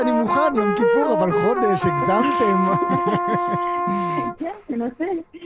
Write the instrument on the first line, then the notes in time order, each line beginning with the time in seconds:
trombone
0.00 D#4
0.27 F4
0.56 G#4
0.79 A#4
1.03 D#4
1.30 G#4
1.55 F#4
1.81 F4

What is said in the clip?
אני מוכן, יום כיפור, אבל חודש, הגזמתם. כן, תנסה.